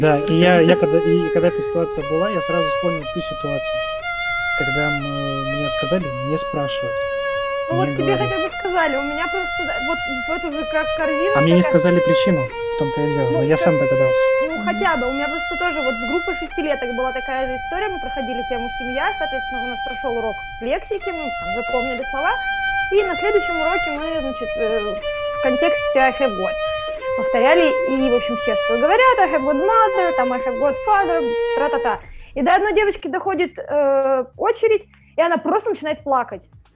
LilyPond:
\new Staff \with { instrumentName = "violin" } { \time 4/4 \tempo 4 = 60 gis'2 cis''4 dis''4 | f''4 dis''4 cis''2 | dis''8 f''2 dis''8 cis''8 c''8~ | c''8 ais'4 c''4 f''4.~ |
f''8 g''2.~ g''8~ | g''4 f''4 g''4 f''4 | dis''4 d''4 dis''4 c''4 | d''4 c''2 ais'4 | }